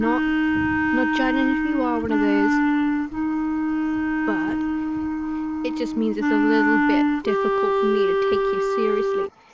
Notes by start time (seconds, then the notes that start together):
0.00 D#4
2.06 D4
3.08 D#4
6.18 D4
7.24 G4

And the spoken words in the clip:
not not judging if you are one of those, but it just means it's a little bit difficult for me to take you seriously